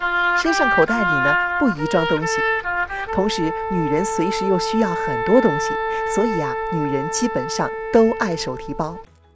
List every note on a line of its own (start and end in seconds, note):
0.00 0.44 F4
0.44 0.87 G4
0.87 1.75 F4
1.78 2.20 A#4
2.20 2.63 A4
2.63 2.85 F4
2.88 3.06 G4
3.06 9.02 A4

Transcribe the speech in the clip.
身上口袋里呢不宜装东西，同时女人随时又需要很多东西，所以啊，女人基本上都爱手提包。